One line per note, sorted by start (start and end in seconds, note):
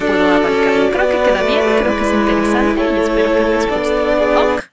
0.00 0.43 D4
0.00 1.85 F#4
0.00 0.90 A4
0.00 2.76 D5
0.43 0.89 C#4
0.92 1.37 B3
0.92 2.77 B4
1.37 1.84 A3
1.85 2.75 G#3
1.85 3.70 E4
2.75 3.67 A3
2.75 4.16 A4
2.75 3.68 C#5
3.68 4.60 B3
3.68 4.60 D4
3.68 4.60 D5
4.18 4.60 G#4